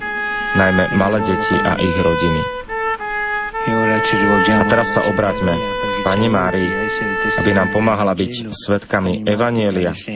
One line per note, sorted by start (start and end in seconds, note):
0.00 1.15 G#4
1.17 1.75 A4
1.75 2.64 B4
2.68 2.97 A4
2.98 3.53 G#4
3.53 5.25 A4
5.25 6.43 B4
6.44 7.91 A4